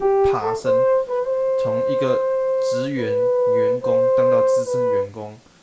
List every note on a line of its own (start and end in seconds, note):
0.00 0.40 G4
0.41 0.62 A4
0.64 1.06 C5
1.07 1.25 B4
1.25 2.94 C5
2.96 3.81 B4
3.81 4.65 C5
4.65 5.08 B4